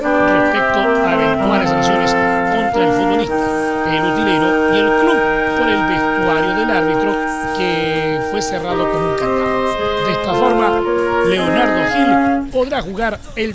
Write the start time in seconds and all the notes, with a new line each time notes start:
0.00 B3 D4 G4 D5
0.53 C4 E5
0.82 A#3
1.08 A3 C5
1.38 G3 A#4
1.62 F3 A4 F5
2.71 A#3 D4 A#4
3.26 D#3 D#4 G5
8.67 D#4 G4 D#5
9.19 C4 C5
9.75 G#3 G#4
10.26 A3 F4 F5
10.83 A#3 A#4 C#5
11.35 C4 D#4 G#4 D#5
11.88 C#4 F5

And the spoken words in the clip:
respecto a eventuales sanciones contra el futbolista, el utilero y el club por el vestuario del árbitro que fue cerrado con un candado. De esta forma, Leonardo Gil podrá jugar el